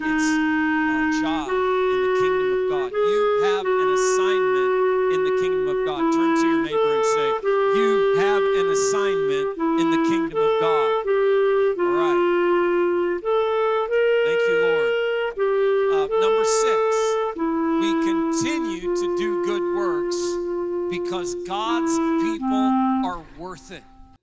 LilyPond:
\new Staff \with { instrumentName = "clarinet" } { \time 4/4 \tempo 4 = 83 dis'2 fis'2 | gis'4 fis'2.~ | fis'16 e'4 a'4 g'4.~ g'16~ | g'4~ g'16 e'4 a'4 g'8.~ |
g'16 f'2 a'4 ais'8.~ | ais'4~ ais'16 g'4 a'4.~ a'16 | e'2 f'2~ | f'2 e'4 c'4 | }